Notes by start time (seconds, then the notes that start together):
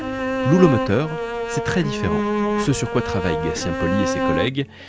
0.00 C4
0.90 A#3
1.82 G#3
2.66 A#3
3.59 C4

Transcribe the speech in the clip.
L'houlomoteur, c'est très différent. Ce sur quoi travaillent Gatien Poli et ses collègues,